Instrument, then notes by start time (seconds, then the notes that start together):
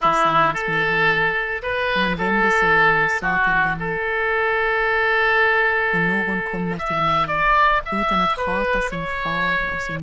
oboe
0.01 E4
0.53 A4
1.62 B4
2.17 A4
3.21 F#4
3.79 A4
6.78 E5
7.27 D5
7.85 E5
8.37 B4
8.90 C#5